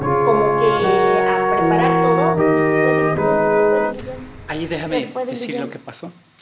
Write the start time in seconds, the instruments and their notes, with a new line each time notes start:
0.00 tuba C#3, trombone F4, horn G#4, trumpet C#5
0.78 tuba F#3, trombone F#4, horn A#4
1.58 tuba E3
2.34 tuba D#3, trombone G4, trumpet D#5
3.16 tuba G#3, trombone D#4, horn G#4, trumpet B4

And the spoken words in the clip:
como que a preparar todo y se fue diluyendo, se fue diluyendo. Ahí déjame decir lo que pasó.